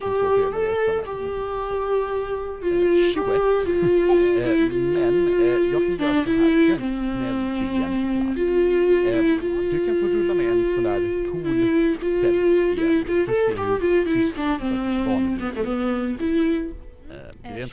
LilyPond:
\new Staff \with { instrumentName = "viola" } { \time 4/4 \tempo 4 = 115 g'4 a'4 g'2~ | g'4 f'4 g'4 f'4~ | f'8 e'8 f'2~ f'8 d'8 | e'4 c'2. |
f'4. e'8 f'2~ | f'2 e'4 f'4~ | f'8 e'8 f'8 a'8 g'8 f'8 e'8 d'8 | c'4. b16 a16 b4 e'4 | }